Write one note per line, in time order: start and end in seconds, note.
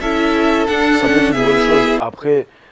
0.00 0.67 C#4
0.00 0.68 E4
0.00 1.33 A4
0.00 0.66 E5
0.66 1.00 D4
0.66 1.35 D4
0.66 1.31 F#5
1.00 1.34 C#4
1.31 2.00 B3
1.31 2.00 E4
1.31 2.00 G#4
1.31 1.98 E5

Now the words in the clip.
Ça peut être une bonne chose. Après,